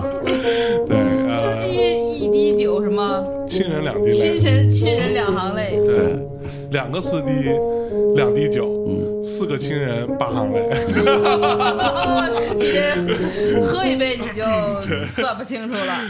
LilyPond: \new Staff \with { instrumentName = "tuba" } { \time 4/4 \tempo 4 = 137 cis'8 c'8 ais4 c'4 cis'4 | ais4 gis2 cis'4 | fis4 gis4 gis,4 ais8 gis8 | fis4 gis4 cis2 |
cis'8 c'8 ais4 gis2~ | gis2 cis4 cis'8 c'8 | ais4 gis2 cis'8 c'8 | ais8 gis8 fis8 f8 fis8 gis8 ais8 c'8 | }